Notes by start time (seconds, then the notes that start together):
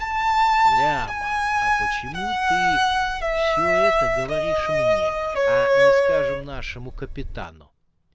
0.00 A5
1.07 G#5
2.13 F#5
3.20 E5
4.28 D#5
5.35 C#5